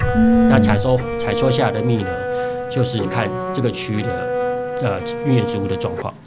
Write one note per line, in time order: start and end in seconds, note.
0.00 0.98 B3
0.99 1.99 A#3
1.99 2.99 B3
3.02 3.99 F#3
3.99 4.99 B3
4.99 5.99 A#3